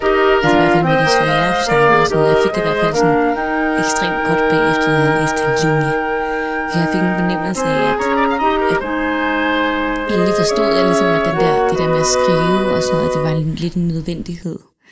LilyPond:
<<
  \new Staff \with { instrumentName = "flute" } { \time 4/4 \tempo 4 = 143 dis''4 f''4 g''4 f''4~ | f''4 dis''2 f''4 | g''1~ | g''1~ |
g''2 gis''4 ais''4~ | ais''4 gis''2. | dis''4 e''2 fis''4 | dis''1 | }
  \new Staff \with { instrumentName = "oboe" } { \time 4/4 ais'2 dis''2 | d''4 ais'4 c''4 ais'4~ | ais'1~ | ais'1~ |
ais'2 c''4 cis''8 d''16 f''16 | dis''8 ais'8 c''2.~ | c''4 cis''2. | b'1 | }
  \new Staff \with { instrumentName = "clarinet" } { \time 4/4 g'4 f'4 c''2 | ais'8 gis'8 g'4 gis'4 d'4 | dis'1~ | dis'1~ |
dis'2~ dis'8 gis'4. | g'4 dis'2. | gis'2. fis'4~ | fis'1 | }
  \new Staff \with { instrumentName = "bassoon" } { \time 4/4 dis'4 d'4 c'8 ais8 gis4 | ais4 dis4 gis4 ais4 | dis'2 dis2~ | dis1 |
dis'2 c'4 cis'4 | dis'4 gis2.~ | gis4 cis'2 ais4 | b1 | }
>>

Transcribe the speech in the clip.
Altså i hvert fald med de svære sange og sådan noget. Jeg fik det i hvert fald sådan ekstremt godt bagefter, at jeg læste den linje. For jeg fik en fornemmelse af, at at endelig forstod jeg ligesom, at den der, det der med at skrive og sådan noget, at det var en, lidt en nødvendighed